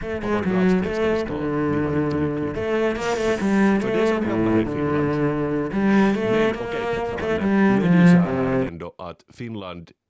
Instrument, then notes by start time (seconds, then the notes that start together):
cello
0.01 A3
0.22 G#3
0.44 F#3
0.83 A3
1.28 D3
2.54 A3
2.96 A#3
3.17 A3
3.40 G3
3.80 A3
4.25 A2
4.65 D3
5.72 G3
6.15 A3
6.54 A#3
7.20 A3
7.40 G3
7.81 F3
8.24 C3